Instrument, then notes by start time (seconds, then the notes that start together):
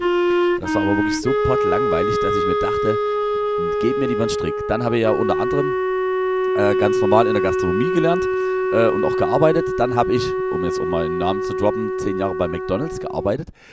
clarinet
0.00 F4
0.61 D#4
1.22 G#4
5.01 F#4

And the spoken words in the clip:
Und das war aber wirklich so pottlangweilig, dass ich mir dachte, geht mir lieber einen Strick. Dann habe ich ja unter anderem äh, ganz normal in der Gastronomie gelernt äh, und auch gearbeitet. Dann habe ich, um jetzt auch mal einen Namen zu droppen, zehn Jahre bei McDonalds gearbeitet.